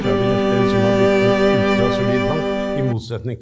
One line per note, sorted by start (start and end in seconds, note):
0.00 2.93 G3
0.00 2.93 B3
0.00 2.93 G4
0.00 2.93 D5